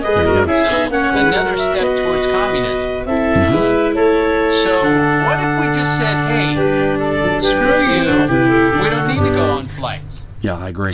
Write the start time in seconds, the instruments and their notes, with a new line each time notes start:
0.00 tuba G#3, viola G#4, oboe B4, clarinet D#5
0.25 viola F#4, oboe A#4
0.46 tuba C#4, viola E4, oboe G#4, clarinet E5
0.69 tuba B3, viola D#4
0.89 tuba A#3, viola C#4, oboe C#5, clarinet F#5
1.13 tuba G#3, oboe B4
1.31 tuba F#3, viola F#4, oboe A#4
1.57 clarinet E5
1.76 tuba B3, oboe B4, clarinet D#5
3.05 tuba C4, viola E4, oboe A4, clarinet E5
3.52 tuba G#3, oboe B4
3.94 tuba A3, oboe A4, clarinet C#5
4.81 tuba D3, viola D4, clarinet F#5
6.55 tuba G3, oboe G4, clarinet B4
6.98 oboe A4, clarinet D5
7.23 tuba F#3
7.40 tuba G3, oboe G4, clarinet B4
7.65 tuba B3
7.85 tuba E3, viola C4, clarinet C5
8.05 tuba D3, viola D4, oboe F#4
8.26 tuba C3, viola E4, oboe G4, clarinet B4
8.48 clarinet A4
8.72 tuba D3, viola D4
8.95 oboe F#4
9.06 viola C4
9.14 tuba G2, viola B3, oboe D4, clarinet G4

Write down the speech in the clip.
There you go. So another step towards communism. Mm-hmm. Um, so what if we just said, "Hey, screw you. We don't need to go on flights." Yeah, I agree.